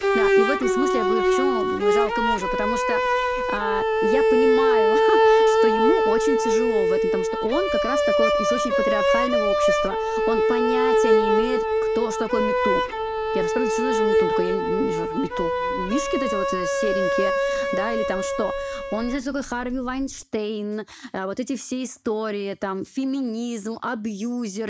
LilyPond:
\new Staff \with { instrumentName = "violin" } { \time 4/4 \tempo 4 = 100 g'4 fis'2 gis'8 ais'8 | b'2 a'2~ | a'1~ | a'8 d''2 cis''4 d''8~ |
d''8 a'2.~ a'8~ | a'8 b'4 a'2~ a'8~ | a'4. b'4 cis''4.~ | cis''1 | }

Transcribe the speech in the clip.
Да, и в этом смысле я говорю, почему жалко мужа, потому что а, я понимаю, что ему очень тяжело в этом, потому что он как раз такой вот из очень патриархального общества. Он понятия не имеет, кто, что такое мету. Я спрашиваю, что значит мету? Он такой, я не знаю, мету. Мишки вот эти вот э, серенькие, да, или там что? Он не знает, что такое Харви Вайнштейн, э, вот эти все истории, там, феминизм, абьюзер,